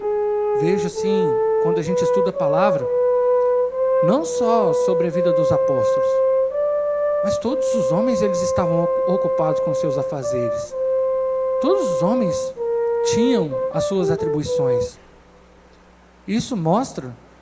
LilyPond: \new Staff \with { instrumentName = "horn" } { \time 4/4 \tempo 4 = 129 gis'2 a'2 | b'4 cis''4 b'2 | c''4 b'2 c''4~ | c''2 d''2 |
c''1~ | c''2 d''4 c''4~ | c''2. ais'4~ | ais'4 c''8 d''8 g'8 a'8 b'4 | }